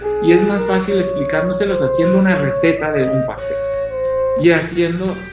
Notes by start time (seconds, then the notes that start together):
0.01 G#4
0.56 A#4
0.85 C#5
1.67 C5
2.22 C#5
2.78 D#5
3.35 C#5
3.89 C5